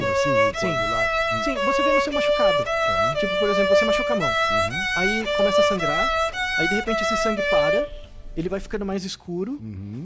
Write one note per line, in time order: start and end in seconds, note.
0.00 0.53 C#5
0.53 1.55 E5
1.55 2.08 C#5
2.12 2.64 D5
2.65 3.14 E5
3.14 4.19 D5
4.19 4.70 E5
4.70 5.22 F#5
5.25 5.77 D5
5.78 6.31 E5
6.33 6.85 F#5
6.86 7.36 E5
7.36 7.89 D5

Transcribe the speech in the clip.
nu, assim, o Sim. coagular? Hum, Sim, você vê no seu machucado. Tá. Tipo, por exemplo, você machuca a mão. Uhum. Aí começa a sangrar, aí de repente esse sangue para, ele vai ficando mais escuro Uhum.